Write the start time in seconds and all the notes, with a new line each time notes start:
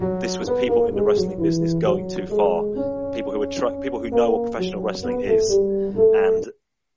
0.00 F#3
0.46 B3
0.68 A#3
0.94 G#3
1.16 F#3
1.38 E3
1.84 F#3
2.30 G#3
2.75 C#4
4.12 A#3
4.58 F#3
5.03 B3
5.27 A3
5.48 G3
5.96 A3